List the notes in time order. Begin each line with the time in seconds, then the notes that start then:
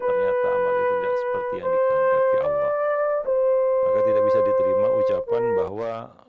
0.00 B4
1.62 C5
2.43 D5
3.25 C5
5.27 A#4